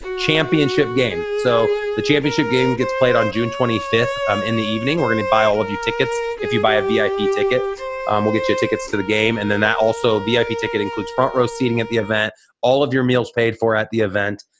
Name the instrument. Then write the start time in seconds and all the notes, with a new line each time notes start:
violin
0.03 F#4
1.10 G#4
2.22 A#4
2.78 C5
3.32 C#5
4.97 C5
5.54 A#4
6.38 G#4
6.65 G4
7.77 C5
8.91 A#4